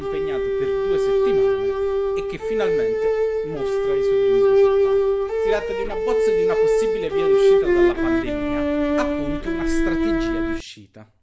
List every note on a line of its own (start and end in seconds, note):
0.00 2.35 G4
2.39 3.56 A4
3.56 5.29 G4
5.29 5.58 A4
5.58 5.87 A#4
5.90 7.08 A4
7.10 7.64 G4
7.64 7.94 F4
7.96 8.25 E4
8.25 9.43 D4
9.44 10.60 E4